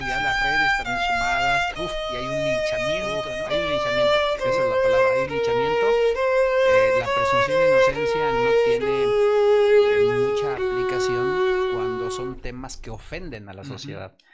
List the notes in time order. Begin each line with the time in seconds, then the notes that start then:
0.00 G5
0.84 F5
1.75 D#5
3.49 D5
4.39 C5
5.29 A#4
6.15 C5
7.04 C#5
7.48 C5
7.94 A#4
8.80 G#4
10.57 F#4